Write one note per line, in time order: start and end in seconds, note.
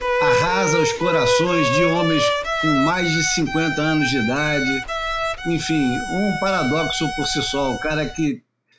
0.00 0.47 B4
0.47 0.96 A#4
0.99 1.46 B4
1.46 1.94 C#5
1.94 2.43 D5
2.44 2.93 E5
2.93 3.41 F#5
3.45 4.35 G5
4.35 4.84 F#5
4.88 5.36 E5
5.37 8.27 F#5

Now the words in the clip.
arrasa os corações de homens com mais de 50 anos de idade. Enfim, um paradoxo por si só. O cara que